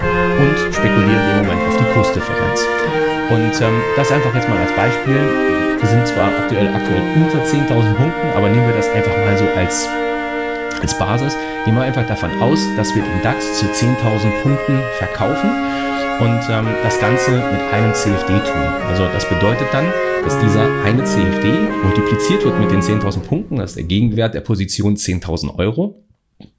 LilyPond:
<<
  \new Staff \with { instrumentName = "trumpet" } { \time 4/4 \tempo 4 = 83 c''8 d''8 dis''8 g''8 f''4 d''4 | g''4 c''4 f''4 dis''4 | f''4 g''2 f''4~ | f''2. g''4~ |
g''4 ais''4 gis''2 | dis''4 f''2 dis''4 | f''4 fis''8 f''8 dis''2 | cis''4 dis''4 c''4 cis''4 | }
  \new Staff \with { instrumentName = "violin" } { \time 4/4 gis'4 ais'4 c''4 ais'4~ | ais'4 a'4 ais'4 g'4 | ais'1~ | ais'1~ |
ais'2 c''2~ | c''4 cis''2 ais'8 c''8 | cis''2~ cis''8. ais'16 c''4 | gis'4 ais'4 gis'2 | }
  \new Staff \with { instrumentName = "cello" } { \time 4/4 f'4 dis'8 d'8 c'4 f'4 | dis'4 f'2 dis'4 | d'4 dis'2 d'4~ | d'2. dis'4~ |
dis'1 | gis'2. fis'4 | gis'4 cis'4 ais'4 gis'8 fis'8 | f'4 dis'2 cis'4 | }
  \new Staff \with { instrumentName = "double bass" } { \time 4/4 f4 g4 a4 ais4 | dis4 dis'4 d'4 c'4 | ais8 gis8 g8 f8 dis4 ais4~ | ais2. dis'4~ |
dis'4 g4 gis2~ | gis4 cis'2 dis'4 | cis'8 b8 ais8 gis8 fis4 gis4 | cis4 g4 gis4 f4 | }
>>